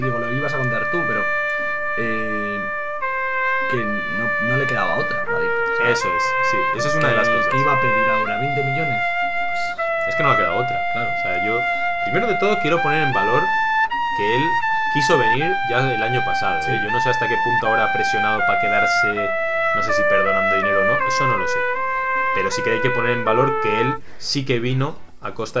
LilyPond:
\new Staff \with { instrumentName = "trumpet" } { \time 4/4 \tempo 4 = 80 d''1 | c''4 d''2 ais'4 | c''4 d''4 c''4 f''4~ | f''4 e''4 f''2~ |
f''4 g''8 a''4 ais''4 a''8~ | a''8 g''2 a''4 g''8~ | g''8 f''4 e''4 d''8 e''8 d''8 | c''8 b'8 c''4 b'4 a'4 | }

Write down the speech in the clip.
digo, lo ibas a contar tú, pero. eh, que no, no le quedaba otra a Oladipo. O sea, Eso es, sí, eso es una de las cosas. que iba a pedir ahora? ¿20 millones? Pues. Es que no ha quedado otra. Claro. O sea, yo, primero de todo, quiero poner en valor que él quiso venir ya el año pasado. Sí. ¿eh? Yo no sé hasta qué punto ahora ha presionado para quedarse, no sé si perdonando dinero o no, eso no lo sé. Pero sí que hay que poner en valor que él sí que vino a costa